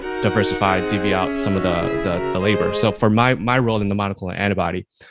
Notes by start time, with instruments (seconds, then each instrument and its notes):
0.00 cello D#4, viola F#4, violin A#4 F#5
0.60 cello C4, viola D#4, violin G#4
1.19 viola C#4, cello C#4, violin E5
1.51 viola D#4, violin F#4
1.78 cello C#3, viola E4, violin G#4
2.12 viola F#4, violin A#4
2.38 cello G#3, viola G#4, violin C5 D#5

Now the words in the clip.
diversify, divvy out some of the, the, the labor. So for my my role in the monoclonal antibody,